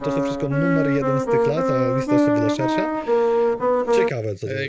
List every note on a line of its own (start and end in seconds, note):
0.00 0.49 C#3
0.49 1.00 C#4
1.00 1.26 C4
1.26 1.51 A#3
1.55 2.06 C4
2.06 2.57 D4
2.57 3.06 D#4
3.06 3.57 A#3
3.59 3.84 B3
3.86 4.09 A#3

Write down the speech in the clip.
To są wszystko numer jeden z tych lat, a lista jest o wiele szersza. Ciekawe, co to E.